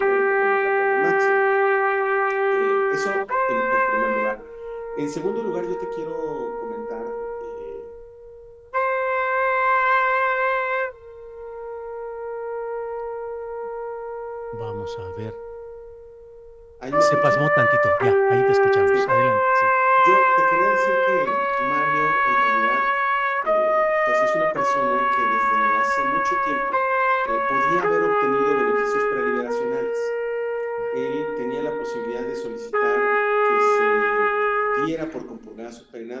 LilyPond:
\new Staff \with { instrumentName = "trumpet" } { \time 4/4 \tempo 4 = 55 g'2. c''4 | ais'1 | c''2 ais'2~ | ais'2.~ ais'8 d''8~ |
d''8 g'4 c''2 cis''8~ | cis''4. dis''4 cis''4.~ | cis''8 c''8 cis''8 gis'4. ais'4~ | ais'2 gis'2 | }